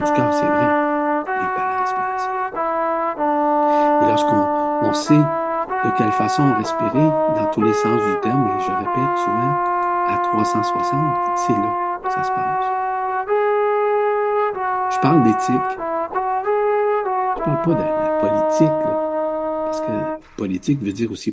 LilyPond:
\new Staff \with { instrumentName = "trombone" } { \time 4/4 \tempo 4 = 95 d'2 fis'2 | e'4 d'2. | e'4 fis'4. e'8 dis'4 | gis'4 fis'4 f'2~ |
f'2. fis'4~ | fis'4 gis'2 fis'4~ | fis'4 e'8 fis'8 gis'4 fis'8 e'8 | dis'1 | }